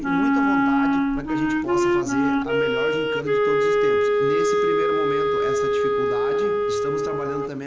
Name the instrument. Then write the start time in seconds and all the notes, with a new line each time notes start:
clarinet
0.00 C#4
1.24 D#4
1.64 F4
2.04 C#4
2.45 A#4
3.24 G#4